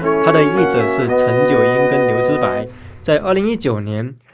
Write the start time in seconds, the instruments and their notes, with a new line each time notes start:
0.00 tuba A3, trombone C#4, horn E4, trumpet C#5
0.32 horn F#4
0.54 tuba A#3, trumpet F#5
0.80 trumpet E5
1.06 tuba B3, trombone B3, trumpet D#5